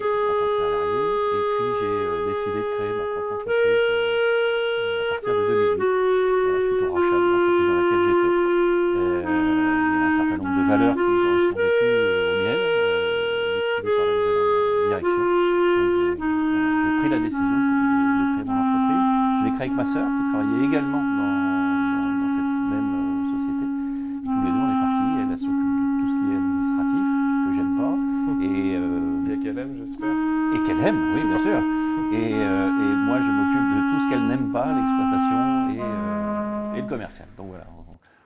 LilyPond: \new Staff \with { instrumentName = "clarinet" } { \time 4/4 \tempo 4 = 52 gis'2. ais'4~ | ais'8 gis'8 fis'4 f'2 | dis'4 cis'8 f'8 ais'2 | gis'4 f'4 dis'4 cis'4 |
c'4 cis'2.~ | cis'4 c'4 cis'2~ | cis'2 dis'2 | cis'2 c'4 gis4 | }